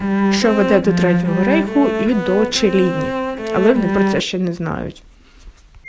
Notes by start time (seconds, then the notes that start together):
0.00 G3
0.41 C4
0.83 F3
1.26 G3
1.67 A3
2.10 B3
2.54 C4
3.37 A3
3.75 G3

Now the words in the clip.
що веде до Третього рейху і до Челіні. Але вони про це ще не знають.